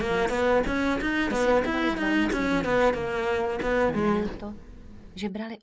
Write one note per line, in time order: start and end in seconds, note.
0.00 0.29 A#3
0.29 0.62 B3
0.67 1.00 C#4
1.01 1.30 D#4
1.30 1.63 B3
1.65 1.97 E4
1.97 2.30 D#4
2.32 2.64 C#4
2.64 2.93 B3
2.93 3.59 A#3
3.62 3.93 B3
3.93 4.26 G#3